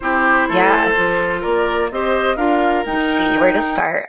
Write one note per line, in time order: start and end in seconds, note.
0.00 0.48 C4
0.00 0.95 E4
0.00 0.48 G4
0.00 1.42 C5
0.48 0.95 A3
0.48 1.40 A4
0.95 1.45 F3
0.95 1.90 F4
1.40 1.91 A#3
1.40 1.88 A#4
1.40 1.90 D5
1.91 2.36 C4
1.91 2.37 G4
1.91 2.36 C5
1.91 2.36 D#5
2.36 2.84 D4
2.36 2.85 F4
2.36 3.79 A#4
2.36 2.84 F5
2.85 3.80 D#4
2.85 3.80 G5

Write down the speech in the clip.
Yeah. Let's see where to start.